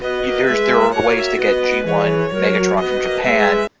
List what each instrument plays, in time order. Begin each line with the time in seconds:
0.00 cello B3, horn F#4, clarinet B4, violin D#5
0.25 cello A#3
0.44 cello G#3, horn G#4, violin E5
0.90 cello A#3, horn F#4, clarinet C#5, violin F#5
1.18 violin E5
1.38 cello B3, clarinet B4, violin D#5
1.84 cello E3, horn G#4, violin C#5
2.31 cello F#3, horn F#4, clarinet A#4
2.77 cello B3, clarinet B4, violin D#5
3.00 cello A#3
3.24 cello G#3, horn G#4, violin E5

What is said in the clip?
you, there's there are ways to get G1 Megatron from Japan